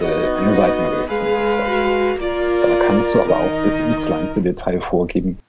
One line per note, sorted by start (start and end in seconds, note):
0.00 1.09 B3
0.00 1.07 D#4
0.00 1.07 F#4
0.00 1.09 D#5
1.07 2.15 G#3
1.07 1.62 G#4
1.07 2.16 B4
1.07 2.18 F5
1.66 2.20 F#4
2.15 3.24 A#3
2.15 3.28 F4
2.15 3.28 D5
2.22 4.40 A#4
3.26 4.35 D#3
3.26 4.37 D#4
3.26 4.37 D#5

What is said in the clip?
äh, eine Seitennavigation erzeugt. Da kannst du aber auch bis ins kleinste Detail vorgeben,